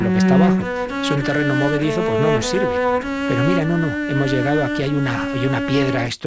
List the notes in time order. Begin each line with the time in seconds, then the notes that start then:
0.00 F#3
0.61 B3
0.89 C#4
1.20 D4
1.82 A3
2.41 B3
3.02 C#4
3.62 D4
4.83 C#4